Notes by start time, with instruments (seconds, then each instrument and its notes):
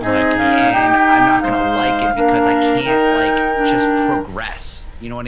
0.00 bassoon C4, clarinet D#4, oboe G#4, flute D#5
0.37 bassoon C#4, flute F5
0.71 bassoon D#4, oboe G4, flute G5
1.40 bassoon G#3, oboe C5, flute F5
2.14 bassoon A#3, clarinet D4, oboe A#4
2.84 bassoon D#3, clarinet D#4, flute G5
3.55 clarinet D4